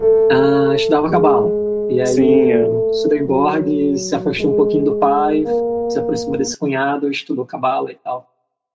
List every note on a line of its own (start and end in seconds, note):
0.00 1.06 A3
1.09 2.18 G#3
2.19 3.26 A3
3.26 4.35 F#3
4.38 5.44 G#3
5.44 6.53 A#3